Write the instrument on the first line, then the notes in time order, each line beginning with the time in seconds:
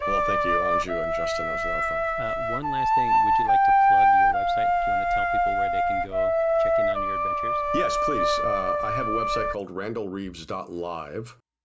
flute
0.00 D5
0.87 E5
2.62 A5
3.47 G5
4.32 F5
6.11 E5
6.94 D5